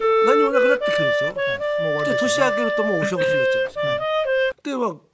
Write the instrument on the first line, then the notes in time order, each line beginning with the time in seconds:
clarinet
0.00 A4
0.51 B4
0.80 D5
1.35 C#5
1.59 D5
3.14 C5
3.75 D5
3.99 D#5
4.25 C5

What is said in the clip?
何もなくなってくるでしょ？もう終わりでね。年明けるともうお正月になっちゃいますよ。でまあ